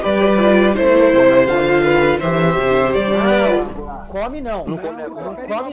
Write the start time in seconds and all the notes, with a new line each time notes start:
0.00 G3 G4 B4 D5
0.38 F4
0.75 A3 E4 C5
1.13 C3
1.46 D3 F4 F5
1.83 B4
2.19 E3 G4 C5 E5
2.58 C3
2.93 G3 D5
3.26 B4
3.48 F4